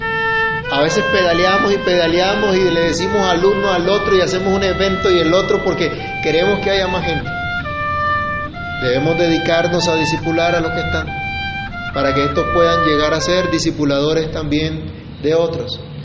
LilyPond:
\new Staff \with { instrumentName = "oboe" } { \time 4/4 \tempo 4 = 141 a'4. b'8 c''4 d''4 | c''8 b'8 c''4 b'4 a'4 | c''4 d''4 e''2~ | e''2 g''2 |
a''8 g''8 f''4 d''2 | f''4 g''2 a''4 | g''4 f''4 g''4. f''8 | e''4 d''2 c''4 | }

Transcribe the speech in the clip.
a veces pedaleamos y pedaleamos y le decimos al uno al otro y hacemos un evento y el otro porque queremos que haya más gente. Debemos dedicarnos a discipular a los que están para que estos puedan llegar a ser discipuladores también de otros.